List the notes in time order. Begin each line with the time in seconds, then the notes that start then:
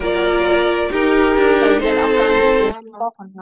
0.00 A#3 F4 A#4 D5
0.90 D#4 G4 A#4
1.37 D4
1.80 C4 A4 C5